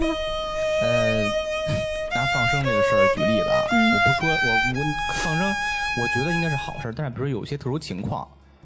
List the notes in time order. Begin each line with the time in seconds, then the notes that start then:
0.01 D#5
2.10 F5
2.63 C#5
3.17 D#5
3.68 F5
4.20 G5
4.74 G#5